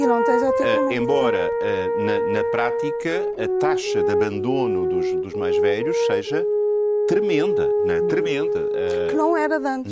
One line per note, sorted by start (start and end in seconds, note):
0.00 0.46 A#4
0.46 0.94 C5
0.97 3.10 A#4
3.10 3.34 G#4
3.36 3.82 F#4
3.82 4.30 G#4
4.31 5.27 F#4
5.30 5.77 G#4
5.77 6.24 A#4
6.24 9.82 G#4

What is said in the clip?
E não tens Eh, eticamente. embora eh, na, na prática a taxa de abandono dos, dos mais velhos seja tremenda, né? tremenda. Eh, Que não era de antes.